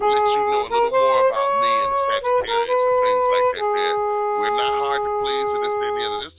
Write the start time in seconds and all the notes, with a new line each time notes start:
0.00 G#4
0.69 A#4
0.90 C5
1.32 C#5
2.21 B4
2.46 A#4
2.66 B4
3.55 G#4